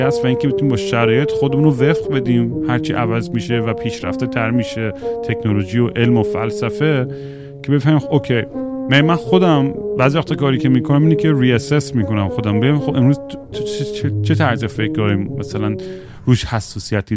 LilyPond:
\new Staff \with { instrumentName = "tuba" } { \time 4/4 \tempo 4 = 120 ais4 g4 a4 ais8 a8 | g8 f8 dis4 f4 ais4 | c'4 cis'4 ais4 fis4 | gis2 cis2 |
cis'4 c'4 ais8 a8 ais8 gis8 | fis8 f8 dis4 gis4 cis4 | cis'8 b8 ais8 c'8 cis'4 gis4 | gis,4 cis8 dis8 f8 cis8 fis4 | }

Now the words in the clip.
است و اینکه بتونیم با شرایط خودمون رو وفق بدیم. هرچی عوض میشه و پیشرفته تر میشه. تکنولوژی و علم و فلسفه که بفهمیم okay. من خودم بعضی وقتا کاری که می‌کنم اینه که reassess می‌کنم خودم. ببینم خب امروز چه طرز فکرهایی مثلا روش حساسیتی